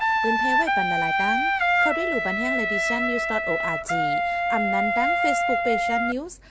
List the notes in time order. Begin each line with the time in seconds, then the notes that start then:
0.00 A5
0.66 G5
1.60 F5
1.90 E5
3.88 F5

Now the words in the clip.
ปืนเพไว้บรรณาลายดัง เข้าได้หลู่บันแห้ง ledition news org อำนั้นดัง Facebook page news